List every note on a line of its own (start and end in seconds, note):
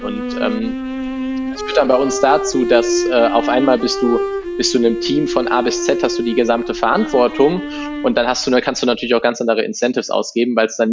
0.00 0.61 B3
0.61 1.55 C4
1.55 1.86 G#4
1.91 2.51 G4
2.51 3.15 F4
3.17 3.78 D4
3.78 4.42 G4
4.43 6.94 F4
6.94 7.09 D#4
7.09 7.25 D4
7.28 7.55 D#4
7.55 8.18 D4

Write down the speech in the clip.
Und ähm, das führt dann bei uns dazu, dass äh, auf einmal bist du bist du in einem Team von A bis Z, hast du die gesamte Verantwortung und dann hast du, kannst du natürlich auch ganz andere Incentives ausgeben, weil es dann